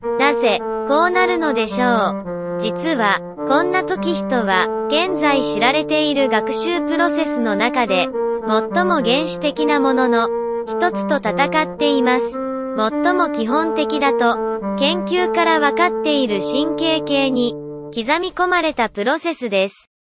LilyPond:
\new Staff \with { instrumentName = "bassoon" } { \time 4/4 \tempo 4 = 107 ais4 a4 ais8 a8 g4 | f2 d4 g4 | a4 d2 a4 | d'2 c'8 ais8 a8 g8 |
f4 ais2 a8 g8 | f4 ais4 c'4 d'4 | a4 ais8 a8 g4 a4~ | a4 d2. | }